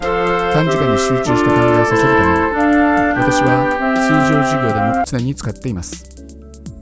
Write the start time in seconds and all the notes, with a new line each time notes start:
0.00 F3 A4 C5 F5
0.64 C4 G4 E5
1.24 D4 F4 A4 D5
1.86 A3 E4 C5
2.51 D4 F5
3.14 B3 G4 G5
3.78 C4 E5
4.75 F5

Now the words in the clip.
短時間に集中して考えさせるために私は通常授業でも常に使っています。